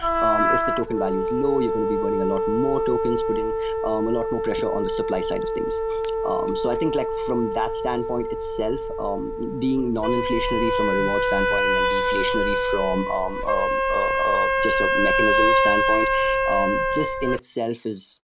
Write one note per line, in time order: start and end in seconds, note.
0.00 0.86 E4
0.86 9.99 A4
10.02 13.46 B4
13.46 17.37 C5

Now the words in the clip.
Um, if the token value is low, you're going to be burning a lot more tokens, putting um, a lot more pressure on the supply side of things. Um, so I think, like from that standpoint itself, um, being non-inflationary from a reward standpoint, and then deflationary from um, uh, uh, just a mechanism standpoint, this in itself is